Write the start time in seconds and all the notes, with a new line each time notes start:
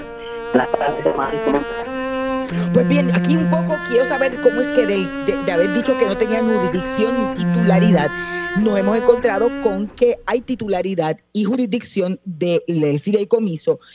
0.00 A#3
1.24 A3
1.57 A#3
1.85 C4
2.50 F3
3.70 F4
4.35 D4
4.93 C#4
5.53 D4
5.83 C4
6.12 B3
6.75 C4
7.36 F3
8.00 F4
8.61 B3
9.23 C#4